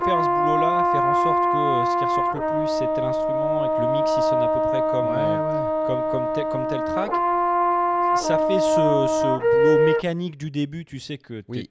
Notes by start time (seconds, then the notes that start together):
0.00 F4
2.36 D#4
7.10 F4
8.22 D#4
9.40 A#4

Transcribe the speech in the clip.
faire ce boulot-là, faire en sorte que euh, ce qui ressorte le plus c'est tel instrument et que le mix il sonne à peu près comme, ouais, euh, ouais. comme, comme, tel, comme tel track? Ça fait ce, ce boulot mécanique du début, tu sais que tu Oui.